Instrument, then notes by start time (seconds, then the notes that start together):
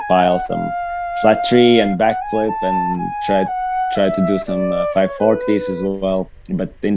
flute
0.00 G#5
0.22 F#5
0.48 F5
1.98 F#5
2.21 G#5
2.46 A5
2.97 G#5
3.46 F#5
3.95 E5
4.46 D5
4.94 C#5
5.18 B4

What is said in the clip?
pile some flat tree and backflip and tried tried to do some uh, 540s as well but in